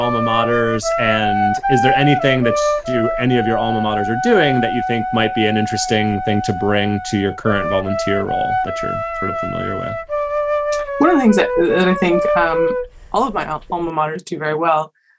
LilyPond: \new Staff \with { instrumentName = "flute" } { \time 4/4 \tempo 4 = 149 d''2 e''4 fis''4 | g''4 fis''8 e''8 d''4 e''4 | fis''1~ | fis''1~ |
fis''2~ fis''8 d''4 e''8~ | e''8 fis''4 e''2~ e''8~ | e''4 d''2 cis''4 | b'4 cis''4 d''4 b'4 | }